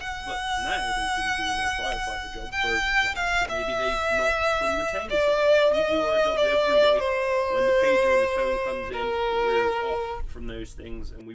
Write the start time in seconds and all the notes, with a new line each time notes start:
0.00 F#5
2.51 G5
3.15 F5
3.48 E5
5.09 D5
5.73 D#5
6.37 D5
6.99 C5
8.92 A#4